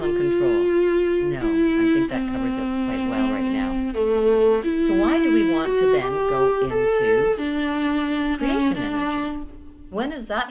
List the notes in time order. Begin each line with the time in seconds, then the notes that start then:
0.00 F4
1.41 E4
2.08 C4
3.94 A3
4.64 E4
5.64 F#4
6.01 G4
6.69 A4
7.37 D4
8.39 C#4
8.75 D4